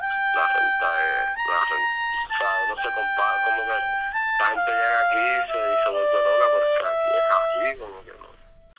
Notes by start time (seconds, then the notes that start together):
0.00 G5
1.35 A#5
2.29 A5
2.76 G5
4.12 A5
4.55 F5
5.47 E5
5.92 D5
6.82 E5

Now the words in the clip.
La renta es, la renta, o sea, no se compara, como que la gente llega aquí y se, y se vuelve loca, pero es que aquí es así, como que no.